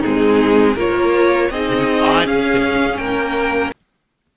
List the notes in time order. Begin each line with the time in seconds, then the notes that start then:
0.00 G#3 C4 D#4 G#4
0.74 A#3 F4 A#4 C#5
1.50 C4 D#4 G#4 D#5
2.24 C#4 F5
2.97 A#3 A#4 G5